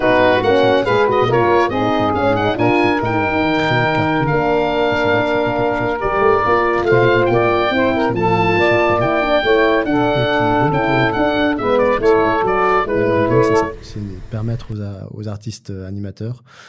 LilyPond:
<<
  \new Staff \with { instrumentName = "oboe" } { \time 4/4 \tempo 4 = 140 b'4 fis''4 f''8 dis''8 cis''4 | dis''4 f''8 fis''8 gis''4 g''4~ | g''2 f''2~ | f''2 d''2 |
f''4 g''2 a''4~ | a''4 g''2 fis''4~ | fis''4 g''4 fis''4 e''8 d''8 | cis''4 d''4 b'4 cis''4 | }
  \new Staff \with { instrumentName = "saxophone" } { \time 4/4 fis'2 b'4 ais'4 | gis'2 ais'2~ | ais'1~ | ais'1 |
c''4 d''4 c''8 ais'8 a'4 | d''2 cis''4 a'4~ | a'2. b'4 | a'2 b'4. a'8 | }
  \new Staff \with { instrumentName = "horn" } { \time 4/4 dis'4 cis'4 gis'8 fis'8 f'4 | dis'4 cis'8 dis'8 f'4 dis'4~ | dis'2 d'2~ | d'2 g'4 f'4~ |
f'2 e'4 f'4~ | f'4 e'8 d'8 e'4 d'4~ | d'4 e'4 d'4 b4 | e'4 fis'4 e'2 | }
  \new Staff \with { instrumentName = "tuba" } { \time 4/4 b4 ais4 gis4 ais4 | c'4 cis'4 d'4 dis'4 | dis2 ais2~ | ais2 g8 a8 ais4 |
a4 ais4 c'4 f4 | ais2 a4 d'4~ | d'4 cis'4 d'4 gis4 | a4 fis4 gis4 a4 | }
>>